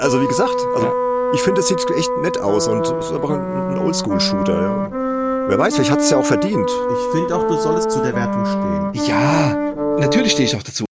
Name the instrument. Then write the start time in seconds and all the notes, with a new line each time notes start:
bassoon
0.00 B3
2.45 E3
3.27 F#3
4.08 G3
4.90 C4
5.69 D4
6.50 B3
7.30 A3
8.11 G3
8.94 D4
9.74 D3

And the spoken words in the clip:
Also wie gesagt, also ja. ich finde, es sieht echt nett aus und es ist einfach ein, Oldschool-Shooter. Ja. Wer weiß, vielleicht hat es ja auch verdient. Ich finde auch, du solltest zu der Wertung stehen. Ja, Natürlich stehe ich auch dazu.